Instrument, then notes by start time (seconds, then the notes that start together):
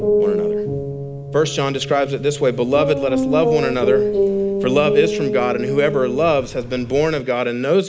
tuba
0.00 G#3
0.65 C#3
2.75 C#4
3.09 C4
3.42 A#3
3.81 G#3
4.13 G3
4.82 G#3